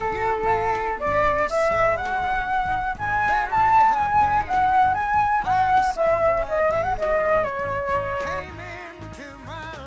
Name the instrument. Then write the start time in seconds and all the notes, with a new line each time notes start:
flute
0.00 A4
0.99 D5
1.49 E5
1.97 F#5
2.98 G#5
3.50 A5
3.94 G#5
4.47 F#5
4.94 G#5
5.44 F#5
5.96 E5
6.48 D#5
6.71 E5
6.83 F#5
6.97 D#5
7.43 C#5